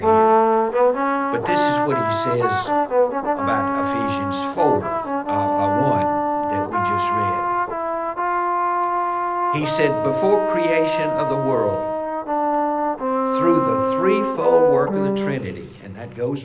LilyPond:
\new Staff \with { instrumentName = "trombone" } { \time 4/4 \tempo 4 = 125 a4. b8 cis'4 d'4 | e'4 fis'8 d'8 b8 cis'16 d'16 cis'4~ | cis'4. d'8 e'8 cis'8 d'4~ | d'2 f'2 |
e'4 f'2. | dis'1~ | dis'4. d'4. c'4~ | c'2 b4 g4 | }